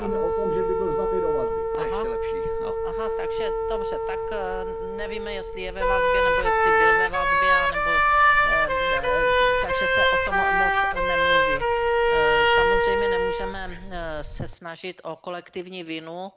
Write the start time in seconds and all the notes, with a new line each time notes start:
0.00 A4
5.80 B4
6.43 A4
7.13 C#5
7.73 D5
8.68 C5
9.02 B4
9.67 C5
10.30 G4
10.95 C5
11.60 A#4